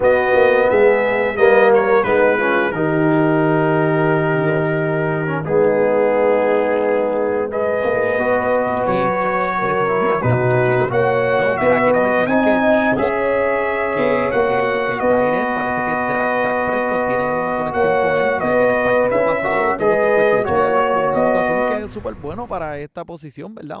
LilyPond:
<<
  \new Staff \with { instrumentName = "trumpet" } { \time 4/4 \tempo 4 = 88 dis''4 e''4 dis''8 cis''8 b'4 | ais'1 | gis'2. dis''4~ | dis''4 cis''2 b'4 |
fis''4 e''8 dis''8 gis''4 e''4~ | e''4 fis''4 dis''2~ | dis''2 fis''4 dis''4 | e''4 dis''4 cis''4 dis''4 | }
  \new Staff \with { instrumentName = "horn" } { \time 4/4 fis'4 gis'4 b'8 ais'8 dis'8 f'8 | g'1 | dis'2. b'4~ | b'2 ais'4 fis'4 |
cis''4 b'4 dis''4 cis''4~ | cis''2 b'2~ | b'2 cis''4 b'4~ | b'8 ais'8 b'4 cis''4. b'8 | }
  \new Staff \with { instrumentName = "trombone" } { \time 4/4 b2 ais4 b8 cis'8 | dis'2.~ dis'8. cis'16 | b2. gis'4 | fis'2~ fis'8 e'8 dis'4 |
fis'2 dis'4 gis'4~ | gis'4 fis'2.~ | fis'1 | e'8 fis'8 gis'4 fis'2 | }
  \new Staff \with { instrumentName = "tuba" } { \time 4/4 b8 ais8 gis4 g4 gis4 | dis1 | gis2.~ gis8 ais8 | b4 fis2 b,4 |
ais4 b4 c'4 cis'4~ | cis'8 b8 ais4 b2~ | b2 ais4 b4 | cis'4 gis4 ais4 b4 | }
>>